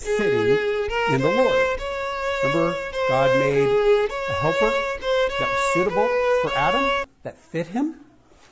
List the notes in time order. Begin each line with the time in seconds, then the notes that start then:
0.05 G#4
0.88 A#4
1.18 C5
1.78 C#5
2.92 C5
3.53 G#4
4.09 C#5
5.01 C5
5.29 C#5
5.89 B4
6.47 C#5